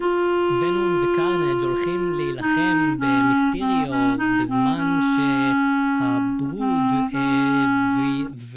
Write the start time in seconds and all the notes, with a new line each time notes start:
0.00 F4
2.38 D#4
2.96 C#4
3.56 C4
3.87 C#4
4.16 D#4
4.46 C4
4.75 C#4
6.56 C4
7.10 C#4